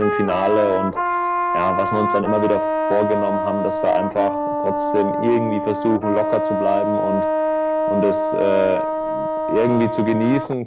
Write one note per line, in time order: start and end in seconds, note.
0.00 0.28 G#4
0.28 0.92 E4
0.95 2.23 F4
2.25 4.14 D#4
4.14 6.01 D4
6.01 10.48 D#4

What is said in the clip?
im Finale. Und ja, was wir uns dann immer wieder vorgenommen haben, dass wir einfach trotzdem irgendwie versuchen, locker zu bleiben und und das äh, irgendwie zu genießen,